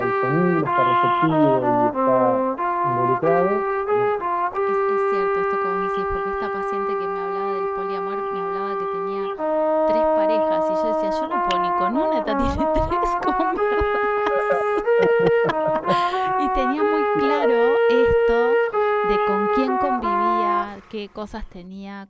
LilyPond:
\new Staff \with { instrumentName = "trombone" } { \time 4/4 \tempo 4 = 93 g'4 f'4 dis'8 d'8 c'4 | f'4 g'4 gis'8 f'8 g'4~ | g'1~ | g'2~ g'8 dis'4.~ |
dis'4. f'4 dis'8 cis'8 dis'8 | f'8 fis'8 gis'2 ais'4 | dis'8 f'8 fis'4 gis'4 ais'4~ | ais'4 gis'4. fis'8 f'4 | }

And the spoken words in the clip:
disponible, está receptivo y está involucrado, o no. Es, es cierto esto que vos decís, porque esta paciente que me hablaba del poliamor me hablaba que tenía tres parejas y yo decía, yo no puedo ni con una, esta tiene tres, como mierda. y tenía muy claro esto de con quién convivía, qué cosas tenía